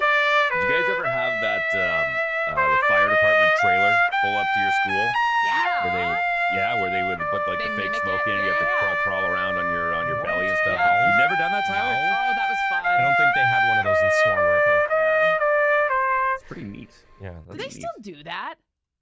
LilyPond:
\new Staff \with { instrumentName = "trumpet" } { \time 4/4 \tempo 4 = 117 d''4 b'4 e''2~ | e''4 c''8 d''8 dis''4 f''4 | g''4. gis''8 ais''4 f''4~ | f''2 d''2~ |
d''1 | dis''4 f''4 g''2~ | g''4 f''4 g''4 dis''4 | d''4 dis''4 d''4 c''4 | }